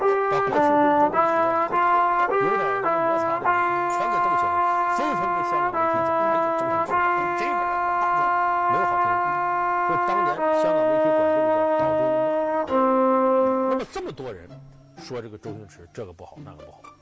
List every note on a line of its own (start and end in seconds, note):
0.00 0.52 G4
0.52 1.10 D4
1.13 1.70 E4
1.71 2.29 F4
2.30 2.83 G4
2.83 3.41 E4
3.45 5.73 F4
5.73 6.88 E4
6.89 10.35 F4
10.36 12.67 D#4
12.67 13.83 C4